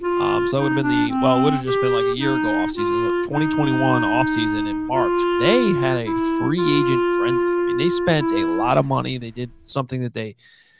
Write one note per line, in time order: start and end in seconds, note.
0.00 0.55 F4
0.55 0.81 D#4
0.81 1.07 D4
1.07 1.62 C4
1.64 2.17 G4
2.17 2.71 D#4
2.74 3.29 F4
3.30 4.91 D#4
4.91 6.00 F4
6.02 6.54 E4
6.54 8.15 F4
8.15 8.70 E4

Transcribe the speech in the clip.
um, so it would have been the well, it would have just been like a year ago off season, 2021 off season in March. They had a free agent frenzy. I mean, they spent a lot of money. They did something that they